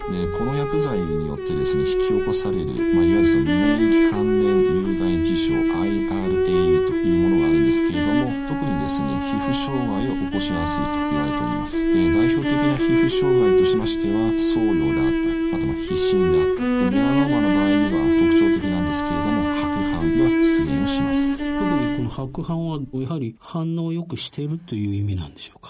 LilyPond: \new Staff \with { instrumentName = "viola" } { \time 4/4 \tempo 4 = 87 gis'2 fis'2 | e'4 d'8 e'8 fis'4 e'4~ | e'4 fis'4 e'4. d'8 | cis'2. d'4~ |
d'4 e'4 d'8 e'8 fis'4 | e'2. fis'4 | b8 cis'8 d'4 e'4 d'4~ | d'4 e'4 cis'4 d'4 | }